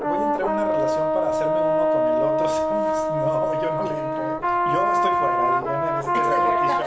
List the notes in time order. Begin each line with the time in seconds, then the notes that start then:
0.00 D4
0.45 D#4
4.42 F4
5.64 E4
6.05 F4